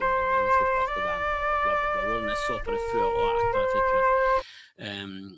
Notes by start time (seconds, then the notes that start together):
0.00 C5
0.86 D5
2.66 A#4
3.52 C5